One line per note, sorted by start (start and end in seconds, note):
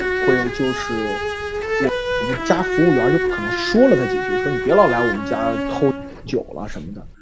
0.00 0.46 F#4
0.46 1.62 G#4
1.62 1.86 A4
1.87 2.34 B4
2.36 2.59 E4
2.59 3.30 F#4
3.30 3.76 F4
3.76 4.70 F#4
4.70 5.15 F4
5.15 6.09 C#4